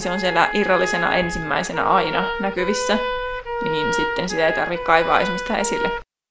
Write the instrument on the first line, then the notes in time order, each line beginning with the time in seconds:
oboe
0.00 G#4
1.72 A#4
2.56 B4
3.44 A#4
4.29 G#4
4.73 B4
5.57 A#4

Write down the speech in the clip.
se on siellä irrallisena ensimmäisenä aina näkyvissä, niin sitten sitä ei tarvitse kaivaa esimerkiksi esille.